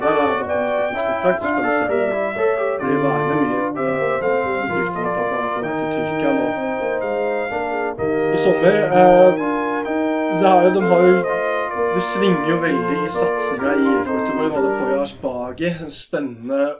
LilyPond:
<<
  \new Staff \with { instrumentName = "trumpet" } { \time 4/4 \tempo 4 = 128 d''4 g''2 f''4 | e''2 d''2 | e''4 f''4. dis''16 d''4~ d''16 | g''2. f''4~ |
f''4 dis''2 g''4 | gis''4 g''2 f''4 | dis''4 d''2 c''4 | d''4 ais'4 c''4 ais'4 | }
  \new Staff \with { instrumentName = "horn" } { \time 4/4 a'4 d''4 e''4. d''8~ | d''4 cis''4 a'4. b'8 | c''2 ais'8 a'8 ais'4~ | ais'2 c''2 |
ais'8 gis'8 g'2 ais'4~ | ais'2. c''4~ | c''4 ais'2 a'4 | ais'8 a'8 g'4 a'8 fis'8 g'4 | }
  \new Staff \with { instrumentName = "trombone" } { \time 4/4 fis'2 e'4 f'8 a'8 | ais'8 e'8 a'8 g'8 f'2 | g'4 c'4 f'2 | dis'1 |
d'4 ais2 dis'4 | f'4 dis'2 c'4 | f'1~ | f'4 g'8 f'8 dis'4 d'4 | }
  \new Staff \with { instrumentName = "tuba" } { \time 4/4 d'8 cis'8 b4 cis'4 d'4 | g4 a4 d4 d'4 | c'8 ais8 a8 g8 f4 ais4 | dis4 dis'8 d'8 c'8 ais8 gis4 |
ais4 dis2 dis'4 | d'4 dis'2 a4~ | a4 ais2 f4 | ais4 dis'8 d'8 c'4 g4 | }
>>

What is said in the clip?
der. Det er bare på en korttidskontrakt. Så spennende å se om han blir værende. Mye ja, blant annet godt rykte om at han kan være på vei til Tyrkia nå i sommer. Uh, det jo, de har jo det svinger jo veldig i satsinga i IFK Göteborg. Man hadde Poya Ashbagi, en spennende